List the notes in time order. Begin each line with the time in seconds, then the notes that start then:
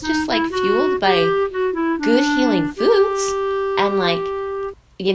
0.01 D#4
0.28 E4
0.50 F#4
1.01 G4
1.50 F#4
1.73 E4
1.98 D4
2.76 G4